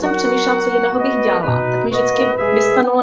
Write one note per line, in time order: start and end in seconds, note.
0.00 0.94 F#3
0.00 1.43 F#4
0.00 0.96 A#4
0.00 0.97 F#5
0.94 1.41 B3
0.94 1.43 B4
0.94 1.41 D#5
1.41 1.89 B2
1.41 1.91 D#4
1.41 1.92 F#4
1.41 1.88 B4
1.89 2.12 B3
1.89 2.38 F#4
1.89 2.83 B4
1.89 2.37 D#5
2.12 2.36 A#3
2.37 2.83 G#3
2.37 2.83 G#4
2.37 2.83 E5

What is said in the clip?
jsem přemýšlela, co jiného bych dělala, tak mi vždycky vystanulo